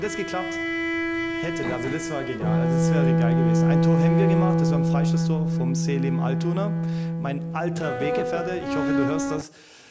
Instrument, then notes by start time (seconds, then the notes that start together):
double bass
0.00 E4
2.41 E3
7.81 B3
8.60 C#4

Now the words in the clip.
das geklappt hätte, also das war genial, also das wäre geil gewesen. Ein Tor haben wir gemacht, das war ein Freistoßtor vom Selim Altona, mein alter Weggefährte, ich hoffe, du hörst das.